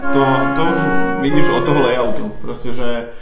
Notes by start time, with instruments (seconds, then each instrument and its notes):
0.00 bassoon C#3, clarinet C#4, oboe F4, flute C#5
0.63 bassoon F#3, oboe F#4, flute A#4
1.28 bassoon F3, clarinet F4, oboe G#4, flute C#5
1.64 oboe B4